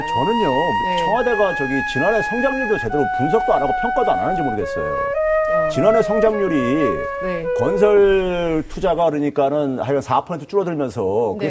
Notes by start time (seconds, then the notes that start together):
0.00 A#5
1.14 G#5
2.87 F#5
4.59 C#5
5.14 D#5
5.73 E5
6.01 D#5
6.31 C#5
7.42 B4